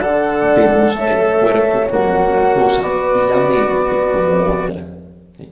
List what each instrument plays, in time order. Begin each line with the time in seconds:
0.00 bassoon D3, cello A4, horn D5, flute F#5
0.93 bassoon A3, horn C#5, flute E5
1.89 bassoon A#3, cello F#4, flute F#5
2.81 bassoon B3, horn B4, flute D5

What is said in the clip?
vemos el cuerpo como una cosa y la mente como otra.